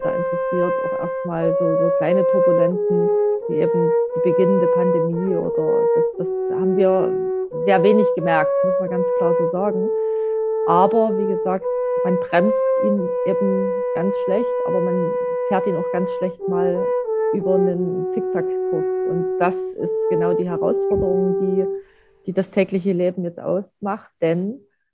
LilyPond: \new Staff \with { instrumentName = "horn" } { \time 4/4 \tempo 4 = 88 c''2 cis''4 c''4 | gis'4 ais'4 b'4. ais'16 gis'16 | ais'4 fis'2 b'4 | cis''4 b'4 a'2~ |
a'4 b'4 c''4 b'4~ | b'1 | g'8 b'8 a'8 g'8 fis'2~ | fis'4 a'4 g'2 | }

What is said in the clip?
Da interessiert auch erstmal so, so kleine Turbulenzen wie eben die beginnende Pandemie oder das, das haben wir sehr wenig gemerkt, muss man ganz klar so sagen. Aber wie gesagt, man bremst ihn eben ganz schlecht, aber man fährt ihn auch ganz schlecht mal über einen Zickzackkurs. Und das ist genau die Herausforderung, die, die das tägliche Leben jetzt ausmacht, denn